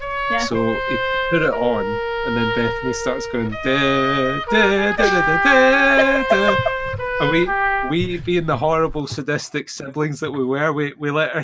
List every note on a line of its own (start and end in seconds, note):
0.00 0.50 C#5
0.54 1.51 C5
1.51 3.49 A#4
3.51 4.47 D#5
4.47 4.72 A#4
4.76 4.98 G#4
4.98 5.97 G4
5.97 6.96 C5
6.98 7.46 B4
7.46 7.95 G4